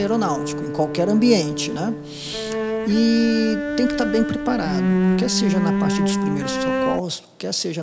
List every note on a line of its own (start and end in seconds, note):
0.00 2.32 D3
2.32 2.90 A3
2.91 4.64 D4
4.64 5.23 F#3
5.23 6.40 G3
6.41 6.99 C4